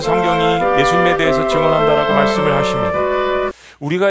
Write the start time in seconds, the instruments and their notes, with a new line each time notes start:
0.00 bassoon A3, clarinet A4, oboe C5, flute F5
0.57 bassoon B3, clarinet G4, oboe D5
1.18 bassoon C4, oboe C5, flute E5
1.48 bassoon B3
1.75 bassoon A3, clarinet A4
2.07 bassoon G3
2.34 bassoon F#3, flute D5
2.93 bassoon G#3, clarinet F#4, oboe B4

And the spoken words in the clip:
성경이 예수님에 대해서 증언한다라고 말씀을 하십니다. 우리가